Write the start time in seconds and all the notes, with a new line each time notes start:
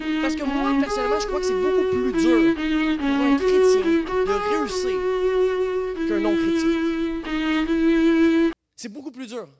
0.00 D#4
0.44 C#4
0.86 G#4
1.28 F#4
2.13 E4
2.56 D#4
2.98 C#4
3.39 F#4
3.83 E4
4.07 F#4
4.26 G#4
4.69 F#4
5.95 E4
7.25 D#4
7.66 E4